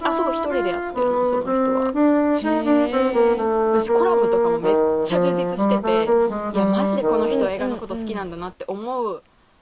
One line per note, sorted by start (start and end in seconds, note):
0.00 0.48 E4
0.49 0.93 F4
0.93 1.42 B3
1.45 1.93 C4
1.93 2.41 D4
2.43 2.64 D#4
2.64 2.88 D4
2.91 3.13 C4
3.13 3.36 A#3
3.36 3.84 A3
3.87 4.59 A#3
4.61 5.09 D#3
5.09 5.56 F3
5.56 5.80 G3
5.82 6.05 A3
6.05 6.28 A#3
6.28 6.53 G#3
6.53 7.01 G3
7.01 7.49 D#3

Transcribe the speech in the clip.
あそう一人でやってるのその人は。へえ私コラムとかもめっちゃ充実してていやマジでこの人映画のこと好きなんだなって思う